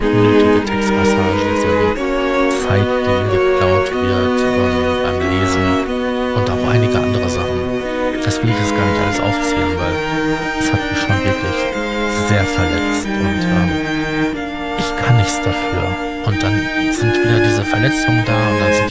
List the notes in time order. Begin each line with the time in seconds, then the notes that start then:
0.00 G#3 B3 D#4 G#4
0.63 G3 D#4 A#4
1.30 G#3 B4
1.64 G#4
1.95 A#3 C#4 F#4 C#5
2.59 B3 D#5
3.25 F#3 A#3 C#5
3.92 B3 D#5
5.20 A#3 C#4 E5
5.86 B3 D#5
6.52 B2
7.80 B3 D#4
8.15 A#3
8.46 G#3 B4 F5
9.11 A#3 D4 A#4
9.76 D#3 D#4 G5
10.42 D#4
10.78 D4
11.09 C4 C5
11.38 A#3
11.72 G#3 F5
12.37 A#3 D4 A#4
12.70 G#3
13.03 G3 D#4 G5
13.37 F3
13.71 D#3
14.33 A#3 D4 F5
16.29 D#4 G5
16.96 D4 F4 G#5
17.61 D#4 G5
18.24 G#3 C5 G#5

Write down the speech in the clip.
unnötige Textpassagen sind, Zeit, die ihnen geklaut wird ähm, beim Lesen und auch einige andere Sachen. Das will ich jetzt gar nicht alles aufzählen, weil es hat mich schon wirklich sehr verletzt und ähm, ich kann nichts dafür. Und dann sind wieder diese Verletzungen da und dann sind